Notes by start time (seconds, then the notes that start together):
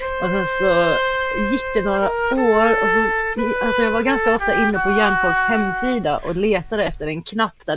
0.00 C5
2.01 A#4
2.36 A4
3.37 B4
4.05 A4
4.39 G4
4.73 F#4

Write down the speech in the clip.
Och sen så gick det några år och så Alltså jag var ganska ofta inne på Hjärnkolls hemsida och letade efter en knapp där